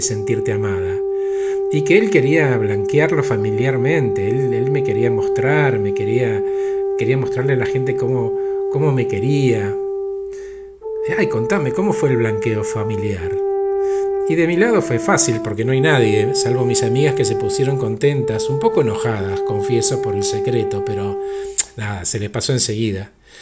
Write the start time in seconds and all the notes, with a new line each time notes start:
0.00 G4
10.81 A4
13.18 G4
14.41 E4
15.59 G4
18.01 A4
19.17 G4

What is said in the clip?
sentirte amada? Y que él quería blanquearlo familiarmente, él, él, me quería mostrar, me quería, quería mostrarle a la gente cómo, cómo me quería. Ay, contame, ¿cómo fue el blanqueo familiar? Y de mi lado fue fácil, porque no hay nadie, salvo mis amigas que se pusieron contentas, un poco enojadas, confieso, por el secreto, pero nada, se le pasó enseguida.